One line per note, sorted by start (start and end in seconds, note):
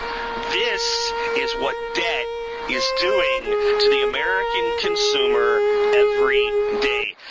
0.00 2.72 A#4
2.72 3.41 C5
3.45 4.13 G#4
4.14 4.81 A#4
4.81 7.04 G#4